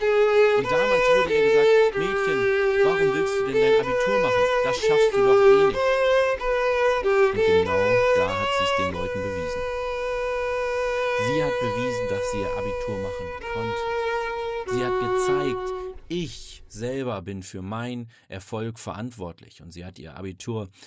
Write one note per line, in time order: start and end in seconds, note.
0.00 0.63 G#4
0.63 1.27 B4
1.28 1.92 A4
1.92 3.52 G4
3.53 3.83 A4
3.83 4.78 B4
4.81 5.12 A4
5.12 5.73 G4
5.73 6.37 C5
6.39 7.03 B4
7.03 7.35 G4
7.35 7.65 A4
7.65 8.27 B4
8.27 8.91 C#5
8.93 13.40 B4
13.41 14.65 A#4
14.65 15.93 F#4